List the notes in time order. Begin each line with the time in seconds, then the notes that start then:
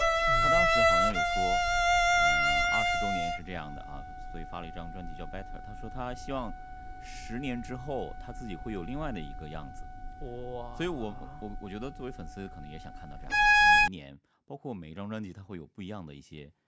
0.00 E5
1.14 F5
3.39 F#5
13.31 G#5